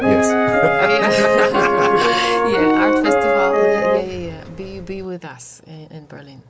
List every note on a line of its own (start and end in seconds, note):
0.00 0.50 C4
0.00 1.51 G#4
0.00 0.77 D#5
0.00 0.26 G#5
0.28 0.52 F#5
0.52 1.03 C#4
0.52 0.99 F5
0.78 1.03 C#5
0.99 1.50 G#3
0.99 1.55 C5
0.99 1.49 D#5
1.50 2.01 C#4
1.50 2.51 F4
1.50 2.05 G#4
1.50 2.53 C#5
2.01 2.51 A#3
2.01 2.78 A#4
2.51 3.06 D#4
2.51 3.02 F#4
2.51 3.03 F#5
2.78 3.03 C5
3.03 3.54 C#4
3.03 4.04 G#4
3.03 3.78 C#5
3.03 3.52 F5
3.52 4.04 G#3
3.52 4.02 D#5
3.80 4.05 C5